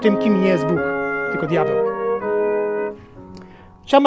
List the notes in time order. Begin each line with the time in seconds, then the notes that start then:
0.00 C4 D#4 G#4 D#5
0.75 C#4 F5
1.47 G3 A#3 A#4 D#5
1.84 C#5
2.20 G#3 D#4 G#4 B4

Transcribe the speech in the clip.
tym, kim nie jest Bóg, tylko diabeł. Chciałbym,